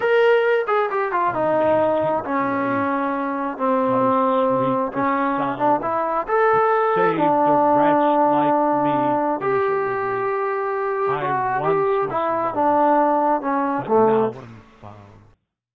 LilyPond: \new Staff \with { instrumentName = "trombone" } { \time 4/4 \tempo 4 = 134 ais'4. gis'8 g'8 f'8 dis'4~ | dis'4 cis'2. | c'2. cis'4~ | cis'8 d'8 e'4 a'2 |
d'1~ | d'4 g'2.~ | g'4 fis'4 g'4 e'4 | d'2 cis'4 a4 | }